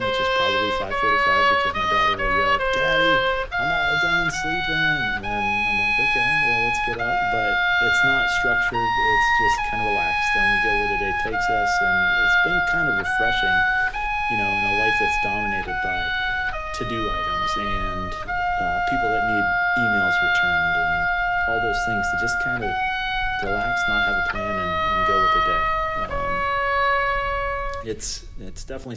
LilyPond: \new Staff \with { instrumentName = "oboe" } { \time 4/4 \tempo 4 = 69 c''4 cis''4 dis''8 cis''8 c''4 | f''4 fis''4 gis''2 | f''2 ais''4 gis''4~ | gis''4 f''2 fis''4 |
gis''2 fis''4 dis''4~ | dis''4 f''2.~ | f''2 fis''4 f''4 | dis''2 cis''2 | }